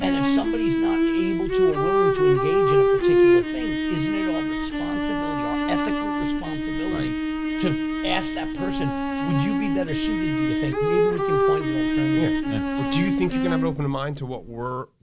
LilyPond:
\new Staff \with { instrumentName = "viola" } { \time 4/4 \tempo 4 = 140 cis'4 e'2~ e'8 fis'8 | g'4 fis'8 g'4. f'4 | dis'2. d'4~ | d'2. dis'4~ |
dis'1 | cis'2. dis'4~ | dis'4 gis'4 g'4 dis'4~ | dis'4 cis'2 c'4 | }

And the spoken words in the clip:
And if somebody's not able to or willing to engage in a particular thing, isn't it our responsibility, our ethical responsibility Right. to ask that person, would you be better suited, do you think? Maybe we can find an alternative Yeah. for you. Or do you think you can have an open mind to what we're